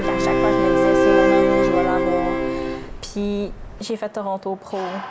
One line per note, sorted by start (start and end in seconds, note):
0.00 2.81 C3
0.00 2.80 E4
0.00 2.78 G4
0.00 2.79 C5